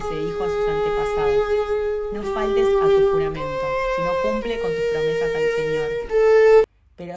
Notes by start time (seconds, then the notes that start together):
0.00 G#4
2.22 G4
3.35 C5
4.41 A#4
6.09 A4